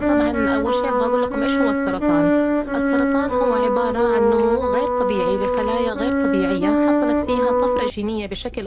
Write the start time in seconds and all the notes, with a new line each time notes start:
0.00 D4
0.32 C#4
0.64 B3
1.30 C#4
1.99 D4
2.66 C#4
3.28 B3
3.95 A#3
4.59 B3
5.94 C#4
6.59 D4
7.25 B3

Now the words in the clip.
طبعا أول شيء أبغى أقول لكم إيش هو السرطان. السرطان هو عبارة عن نمو غير طبيعي لخلايا غير طبيعية حصلت فيها طفرة جينية بشكل